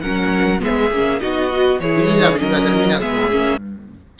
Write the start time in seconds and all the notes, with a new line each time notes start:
0.00 F#3 C#4 A#4 F#5
0.60 G#3 B3 G#4 E5
0.90 A#3 C#4
1.19 B3 D#4 F#4 D#5
1.48 F#4
1.79 E3 E4 G#4 C#5
2.12 D#4
2.36 F#3 C#4 A#4 D#5
2.98 G#3 B3 G#4 E5
3.30 A#3 C#4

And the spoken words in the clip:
personaje del ciego. Y la película termina con.